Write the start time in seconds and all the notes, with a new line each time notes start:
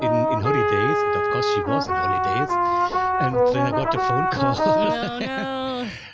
0.00 D#4
0.44 G#4
1.65 C#4
1.87 F#4
2.49 F4
2.92 F#4
3.32 B3
3.53 C#4
3.71 D#4
3.84 E4
3.95 F#4
4.35 C#4
4.57 D#4